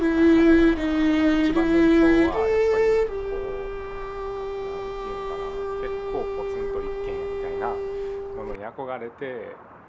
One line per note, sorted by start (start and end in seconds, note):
0.00 0.77 E4
0.77 1.53 D#4
1.53 2.31 E4
2.33 3.08 A4
3.08 8.53 G4